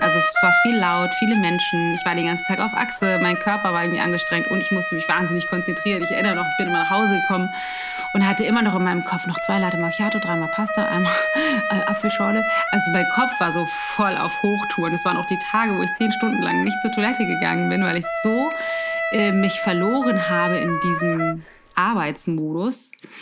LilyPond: \new Staff \with { instrumentName = "trumpet" } { \time 4/4 \tempo 4 = 90 dis''8 f''8 fis''4 gis''4 fis''4~ | fis''8 e''8 dis''2.~ | dis''4 e''8 fis''8 g''4 fis''4~ | fis''2 e''2 |
dis''2 e''4 fis''4 | gis''1 | fis''8 gis''16 a''16 fis''2 e''4~ | e''2 dis''4 cis''8 dis''16 e''16 | }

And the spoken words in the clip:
Also es war viel laut, viele Menschen. Ich war den ganzen Tag auf Achse, mein Körper war irgendwie angestrengt und ich musste mich wahnsinnig konzentrieren. Ich erinnere noch, ich bin immer nach Hause gekommen und hatte immer noch in meinem Kopf noch zwei Latte Macchiato, dreimal Pasta, einmal äh, Apfelschorle. Also mein Kopf war so voll auf Hochtouren. Es waren auch die Tage, wo ich zehn Stunden lang nicht zur Toilette gegangen bin, weil ich so äh, mich verloren habe in diesem Arbeitsmodus,